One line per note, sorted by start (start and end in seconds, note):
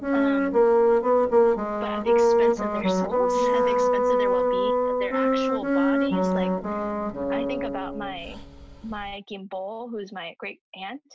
0.00 0.51 C#4
0.52 1.01 A#3
1.01 1.27 B3
1.30 1.55 A#3
1.55 2.04 G#3
2.04 2.55 A#3
2.57 2.82 G#3
2.82 3.08 F#3
3.09 5.09 B3
5.09 5.60 C4
5.61 6.10 C#4
6.10 6.61 F#3
6.62 7.12 G#3
7.12 8.14 C#3